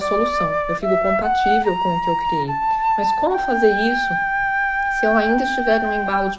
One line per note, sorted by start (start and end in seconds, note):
0.00 0.81 D5
0.81 1.22 E5
1.22 1.63 F#5
1.63 2.46 A#5
2.46 3.29 A5
3.32 6.37 G5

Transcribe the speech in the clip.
solução. Eu fico compatível com o que eu criei. Mas como fazer isso se eu ainda estiver num embalo de